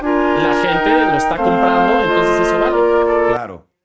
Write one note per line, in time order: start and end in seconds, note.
0.00 0.67 D4
0.00 0.67 F4
0.00 1.36 A#4
0.00 0.66 G#5
0.66 1.34 D#4
0.66 1.37 D#4
0.66 1.34 G5
1.36 2.71 A3
1.36 2.04 C4
1.36 2.70 C5
1.36 2.04 F5
2.04 3.37 F4
2.04 2.71 D#5
2.70 3.37 A#3
2.70 3.04 A#4
2.70 3.37 D5
3.06 3.37 A4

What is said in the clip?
La gente lo está comprando, entonces eso vale. Claro.